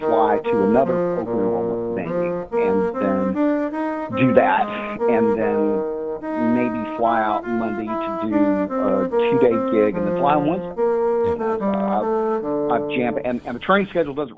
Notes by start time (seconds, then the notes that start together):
0.00 D#3
0.43 A#3
0.83 F3
1.24 A#2
2.04 F3
2.51 A#3
2.92 C4
3.33 D4
3.71 D#4
4.10 C4
4.56 G#3
4.97 A#3
5.37 D#3
6.21 D#4
7.03 E4
7.42 F4
7.86 E4
8.30 D4
8.68 C4
9.10 A#3
9.49 C4
9.93 F3
10.75 A#3
11.37 A3
11.59 G3
11.99 A3
12.40 D3